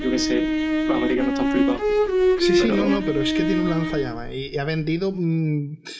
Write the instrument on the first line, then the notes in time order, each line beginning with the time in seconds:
viola
0.00 D#4
1.17 C#4
1.78 G#4
2.08 F#4
2.38 F4
2.71 D#4
2.84 C#4
2.99 D#4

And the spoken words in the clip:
Yo qué sé, los americanos están flipados. Sí, sí, no, no, pero es que tiene un lanzallamas y, ha vendido mm,